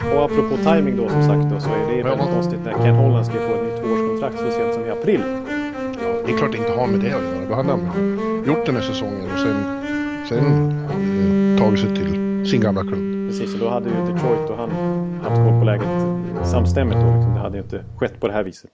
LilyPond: \new Staff \with { instrumentName = "double bass" } { \time 4/4 \tempo 4 = 110 ais8 a8 g4 d4 dis4 | f4 ais,4 ais4 a4 | ais4. c'8 d'8 c'8 ais8 a8 | ais8 g8 c'4 f8 g8 a8 ais8 |
c'4 cis'4 d'4 d4 | g1~ | g4. f8 dis4 f4 | ais,4 f4 f,4 ais,4 | }